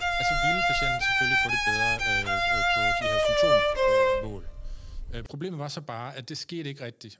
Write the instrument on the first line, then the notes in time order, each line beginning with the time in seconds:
violin
0.00 F5
1.00 G5
1.48 G#5
1.98 G5
2.26 F5
3.01 D#5
3.24 D5
3.75 C5